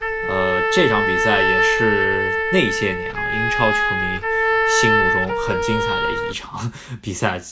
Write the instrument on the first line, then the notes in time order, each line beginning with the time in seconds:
oboe
0.00 A4
3.14 G#4
4.22 A4
5.27 A#4